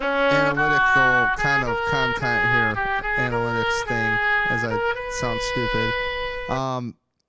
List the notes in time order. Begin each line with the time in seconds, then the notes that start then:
0.00 C#4
0.55 F#4
1.37 G#4
1.66 A#4
2.20 G#4
2.74 G4
3.02 G#4
3.31 A#4
3.86 G#4
4.69 A#4
4.94 B4